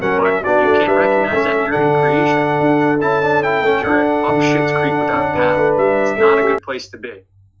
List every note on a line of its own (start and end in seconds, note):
0.00 0.43 F#3
0.00 0.43 C#4
0.00 0.42 A#4
0.00 0.22 F#5
0.23 0.43 E5
0.42 0.64 B3
0.42 1.30 D4
0.42 0.84 F#4
0.42 0.86 D5
0.64 0.85 A3
0.86 1.28 G3
0.86 1.29 B4
0.86 1.71 E5
1.30 1.72 A3
1.30 1.70 C#4
1.30 5.33 A4
1.70 2.60 D3
1.70 2.98 D4
1.70 2.99 F#5
2.60 3.02 D4
3.00 3.61 C#4
3.00 3.22 E4
3.00 3.42 A5
3.23 3.43 D4
3.42 3.64 E4
3.42 3.84 G5
3.61 3.82 A3
3.61 3.85 C#4
3.84 4.26 D4
3.84 6.18 D4
3.84 5.75 F#5
4.28 4.88 D3
4.88 5.09 D4
5.13 5.34 C#4
5.33 5.56 B3
5.33 6.18 B4
5.56 5.77 A3
5.77 6.17 G3
5.77 6.58 E5
6.17 6.58 A3
6.17 6.58 C#4
6.17 6.39 A4
6.40 6.58 G4